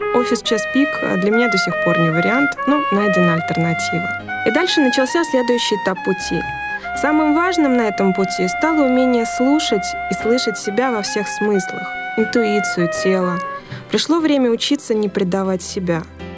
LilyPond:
\new Staff \with { instrumentName = "trumpet" } { \time 4/4 \tempo 4 = 141 gis'4 dis''2 f''4 | dis''4 f''4 cis''4 dis''4 | f''2 fis''4 gis''4 | ais''2 gis''2 |
f''1~ | f''1~ | f''4 fis''4 gis''4 fis''4~ | fis''4 f''4 dis''4 cis''4 | }